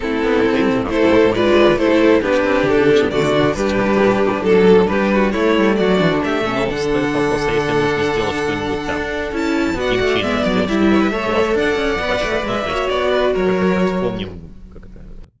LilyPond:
<<
  \new Staff \with { instrumentName = "violin" } { \time 4/4 \tempo 4 = 135 a'2 c''4 d''4 | c''4 b'4 a'4 d''4 | b'2 a'4 b'4 | cis''4 d''4 e''4 fis''4~ |
fis''1~ | fis''4 a''4 fis''4 e''8 d''8 | e''2 fis''2 | e''4 d''4 cis''2 | }
  \new Staff \with { instrumentName = "violin" } { \time 4/4 e'2 a'4 b'4 | a'4 g'2 fis'4 | g'2 a'4 g'8 fis'8 | e'4 fis'4 g'8 a'4.~ |
a'1~ | a'2 d''2~ | d''8 cis''16 b'16 cis''4 d''2~ | d''8 cis''4 b'8 ais'2 | }
  \new Staff \with { instrumentName = "viola" } { \time 4/4 c'2 e'4 f'4 | e'4 d'4. c'16 b16 a8 d'8~ | d'1 | a4. d'4 cis'8 d'4~ |
d'1~ | d'4 e'4 fis'4 b4 | e'4 a'2 b'4~ | b'8 fis'2.~ fis'8 | }
  \new Staff \with { instrumentName = "cello" } { \time 4/4 a8 b8 c'4 a4 gis4 | a4 b8 c'8 d'4 d4 | g2 fis4 g4 | a8 g8 fis8 e16 d16 a4 d4~ |
d1 | d'4 cis'4 b8 a8 gis8 fis8 | g4 a4 d'8 cis'8 b8 a8 | gis8 ais8 b4 fis2 | }
>>